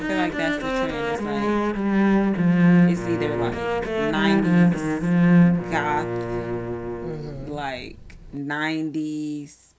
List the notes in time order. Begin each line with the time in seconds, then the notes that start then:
0.00 D#4
0.32 D4
0.60 C4
0.89 A#3
1.18 G#3
1.74 G3
2.36 F3
2.96 A#2
3.52 A#3
3.84 A3
4.14 G3
4.43 F3
4.74 D#3
5.01 F3
5.58 A#2